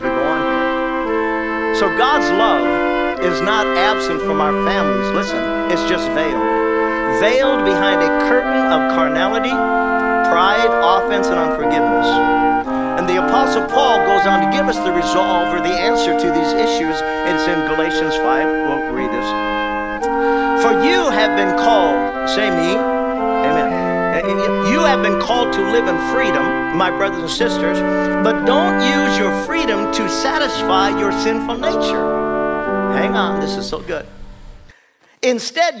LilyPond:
<<
  \new Staff \with { instrumentName = "flute" } { \time 4/4 \tempo 4 = 57 c''2 f''4 e''4 | d''4 e''4 c''4 d''4 | e''4 f''4 d''8 dis''8 f''8 g''8 | gis''4 g''4 f''2 |
g''2 gis''4 g''4 | f''4 e''4 f''8 e''8 d''4 | c''2 d''4 b'4 | a'2 fis'4 g'4 | }
  \new Staff \with { instrumentName = "oboe" } { \time 4/4 g'4 a'4. b'8 c''4 | b'2 a'4 g'4~ | g'4 f'2 ais'4 | dis'8 f'8 g'4 c''4 ais'4~ |
ais'2 c''4 ais'4 | gis'8 g'4. c''8 a'8 b'4 | g'2 a'4 g'4 | e'2 d'2 | }
  \new Staff \with { instrumentName = "clarinet" } { \time 4/4 e'2 f'4 g'4~ | g'4 e'2 d'4 | c'2 ais8 c'8 d'4 | c'4 ais8 dis'4. d'4 |
dis'2. cis'4 | d'4 c'2 g'8 f'8 | e'2 d'2 | e'4 cis'4 a4 g4 | }
  \new Staff \with { instrumentName = "bassoon" } { \time 4/4 c'4 a4 d'4 c'4 | g4 gis4 a4 b4 | c'4 a4 ais4 ais,4 | c8 d8 dis8 g8 gis4 ais4 |
dis'4 dis4 gis4 ais4 | b4 c'8 b8 a8 f8 g4 | c2 fis4 g4 | cis4 a,4 d4 b,4 | }
>>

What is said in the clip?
we go on here. So God's love is not absent from our families. Listen, it's just veiled. Veiled behind a curtain of carnality, pride, offense, and unforgiveness. And the Apostle Paul goes on to give us the resolve or the answer to these issues. It's in Galatians 5. We'll read this. For you have been called, say me, amen. Uh, you have been called to live in freedom, my brothers and sisters, but don't use your freedom to satisfy your sinful nature. Hang on, this is so good. Instead,